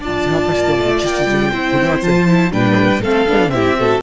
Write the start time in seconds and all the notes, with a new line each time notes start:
0.00 D4 F4 D5 A5
0.53 A#3
0.77 A3
1.03 A#3 G5
1.25 G3
1.52 C4 E4 C5
2.01 F3 F4 A5
2.27 E4
2.51 G3 D4 B4 G5
3.01 A3 C4 A4 F5
3.27 B3 D4
3.48 C4 E4 G4 E5
3.77 F#4 A4